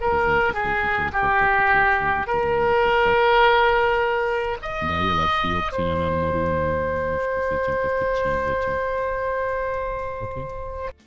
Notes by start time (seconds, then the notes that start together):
0.00 A#4
0.53 G#4
1.12 G4
2.27 A#4
4.62 D#5
5.72 C5